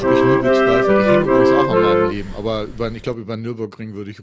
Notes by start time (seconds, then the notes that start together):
0.00 C3 E4 G4 C5
0.41 C4 G4 C5 E5
0.83 G3 B4 D5
1.04 F4
1.24 C3 E4 G4 C5
1.68 F3 F4 A4